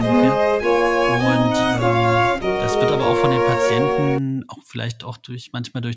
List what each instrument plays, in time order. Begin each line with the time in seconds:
0.00 tuba G#3, saxophone G#4, violin C5 D#5
0.59 tuba A#3, saxophone F4, violin C#5 G#5
1.19 tuba C4, saxophone D#4, violin D#5
1.50 violin F#5
1.77 tuba C#4, saxophone F4, violin C#5 F5
2.41 tuba F#3, saxophone F#4, violin A#4 D#5
2.70 tuba G#3
2.99 tuba A#3, saxophone F4, violin C#5
3.61 saxophone F#4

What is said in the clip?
ungefähr. Und ähm, das wird aber auch von den Patienten, auch vielleicht auch durch manchmal durch